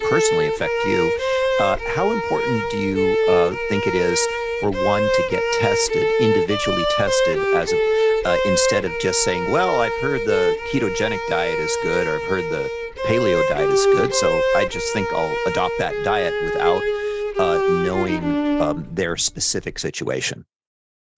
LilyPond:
\new Staff \with { instrumentName = "violin" } { \time 4/4 \tempo 4 = 102 a'4 ais'4 c''4 ais'4~ | ais'4 a'4 ais'2 | c''4 ais'4 a'4 d''4 | c''8 g'8 a'4 c''4 ais'4~ |
ais'4. a'8 ais'2~ | ais'2 c''4 g'4 | c''4 ais'2 gis'4~ | gis'4. g'4 f'16 dis'16 d'4 | }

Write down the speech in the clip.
personally affect you. Uh, how important do you uh, think it is for one to get tested, individually tested, as a uh, instead of just saying, "Well, I've heard the ketogenic diet is good," or "I've heard the paleo diet is good," so I just think I'll adopt that diet without uh, knowing um, their specific situation.